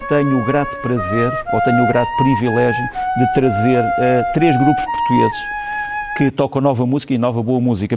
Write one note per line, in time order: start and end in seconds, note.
0.00 0.95 C#5
0.95 1.43 D#5
1.45 1.92 F5
1.92 2.41 A#5
2.43 2.91 G#5
2.92 3.40 F#5
3.41 4.36 F5
4.36 4.85 F#5
4.86 5.32 A#5
5.32 6.28 G#5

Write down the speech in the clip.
tenho o grato prazer, ou tenho o grato privilégio de trazer uh, três grupos portugueses que tocam nova música e nova boa música.